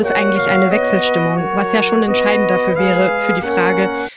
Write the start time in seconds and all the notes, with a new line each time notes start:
0.00 A#3 F#4 C#5 F#5
0.37 F5
0.70 B3 D#5
1.03 B4
1.36 F#3 A#4 C#5
2.07 B3 B4 D#5
2.75 G#3 G#4 F5
3.40 A#3 C#4 A#4 F#5